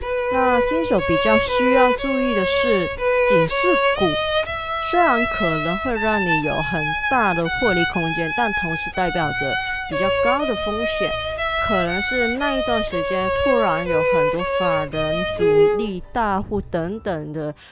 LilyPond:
\new Staff \with { instrumentName = "violin" } { \time 4/4 \tempo 4 = 121 b'2 cis''4 b'4 | cis''2 b'4 cis''4 | dis''4 e''2. | a''4 gis''2 fis''4 |
gis''2 fis''2 | cis''4 dis''2 e''4 | fis''4 dis''4 cis''2 | b'4 cis''4 dis''4 gis'4 | }